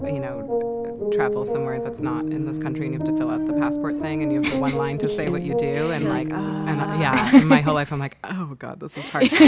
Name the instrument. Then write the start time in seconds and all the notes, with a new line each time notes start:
tuba
0.00 C#4
0.48 A#3
1.00 G#3
1.47 A#3
1.98 D#3
2.99 D#4
3.49 D4
3.99 D#4
4.22 D4
4.51 C4
4.72 A#3
4.96 G#3
5.25 F3
5.49 A#3
5.97 D#3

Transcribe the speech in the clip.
you know. travel somewhere that's not in this country and you have to fill out the passport thing and you have the one line to say what you do and like, and uh, yeah and my whole life i'm like oh god this is hard